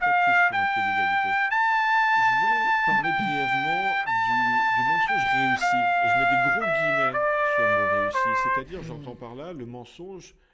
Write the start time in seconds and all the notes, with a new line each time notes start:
0.00 F5
0.52 G5
1.50 A5
3.03 G5
4.06 A5
5.08 G5
5.60 F5
6.60 E5
7.13 D5
8.13 C5